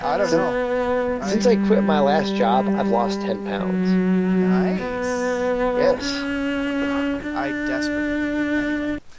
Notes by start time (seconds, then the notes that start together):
0.01 B3
1.21 G3
3.57 F#3
4.78 B3
6.00 C#4
7.22 D4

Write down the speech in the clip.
I don't Since- know. Since I quit my last job, I've lost ten pounds. nice. Yes. I desperately need it anyway.